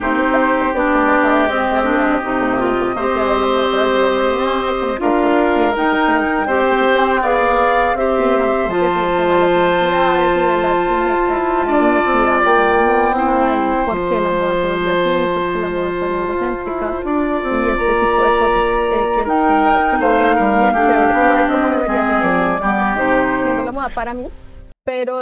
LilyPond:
<<
  \new Staff \with { instrumentName = "flute" } { \time 4/4 \tempo 4 = 81 c''4 d''4 dis''2~ | dis''2~ dis''8. f''4 g''16~ | g''4.~ g''16 f''4 e''4 a''16~ | a''1~ |
a''8. g''2 a''4~ a''16~ | a''1 | ais''2 g''4 f''4~ | f''4 dis''4 d''4 c''4 | }
  \new Staff \with { instrumentName = "oboe" } { \time 4/4 g'1 | c''2~ c''8. ais'4~ ais'16~ | ais'8. c''4 d''4 c''4~ c''16~ | c''2.~ c''8. d''16~ |
d''4.~ d''16 c''2~ c''16~ | c''2. d''4~ | d''2 ais'4 c''8 ais'8 | g'4. gis'4 g'4. | }
  \new Staff \with { instrumentName = "clarinet" } { \time 4/4 dis'4 d'4 c'8 d'8 dis'8 f'8 | g'2~ g'8. f'4 dis'16~ | dis'8. g'4 gis'4 g'4 f'16~ | f'1~ |
f'4.~ f'16 e'4 f'4~ f'16~ | f'1~ | f'2 dis'2 | d'4. c'4 b8 dis'4 | }
  \new Staff \with { instrumentName = "bassoon" } { \time 4/4 c'4 b4 c'4 c4 | c'2~ c'8. d'4 dis'16~ | dis'8. c'4 b4 c'4 f16~ | f2~ f8. f'8 e'8 d'16~ |
d'16 c'8 ais4 c'4 f4~ f16~ | f2 f'8 e'8 d'8 c'8 | ais2 dis'4 a8 g8 | a8 b8 c'8 gis8 f8 g8 c4 | }
>>